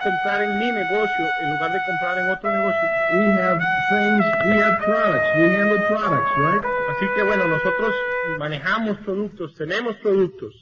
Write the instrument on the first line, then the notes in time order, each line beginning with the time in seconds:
trumpet
0.00 F#5
2.43 E5
3.59 F#5
4.19 E5
4.80 D#5
6.02 C#5
6.63 B4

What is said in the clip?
comprar en mi negocio en lugar de comprar en otro negocio. We have things, we have products, we handle products, right? Así que bueno, nosotros manejamos productos, tenemos productos.